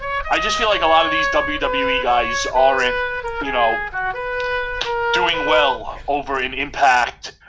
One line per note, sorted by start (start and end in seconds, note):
0.00 0.23 C#5
0.23 0.69 D#5
0.69 1.60 C#5
1.60 2.05 B4
2.05 2.51 C#5
2.54 3.23 B4
3.23 3.44 A#4
3.44 3.90 G#4
3.92 4.13 F#4
4.13 4.83 B4
4.84 5.30 A#4
5.32 5.78 B4